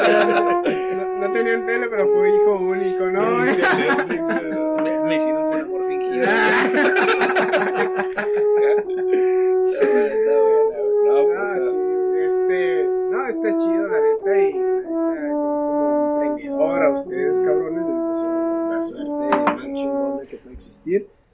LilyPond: \new Staff \with { instrumentName = "horn" } { \time 4/4 \tempo 4 = 95 f'4 fis'2 gis'4 | fis'2~ fis'8 e'8 dis'4~ | dis'4 fis'2.~ | fis'4 gis'4 fis'4. gis'8 |
a'4 gis'4 fis'2~ | fis'4 e'4 a'8 g'8 fis'8 e'8 | d'2 cis'4 fis'4 | e'2 d'4 cis'4 | }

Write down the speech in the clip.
no, no tenían tele, pero fue hijo único, ¿no, güey? Me, me hicieron con amor fingido. Ah, Está buena, está buena, güey. No, pues. Ah, está- sí, güey. Este, no, está chido, la neta. Y la neta, yo como emprendedor a ustedes, cabrones, les deseo la suerte más chingona que puede existir.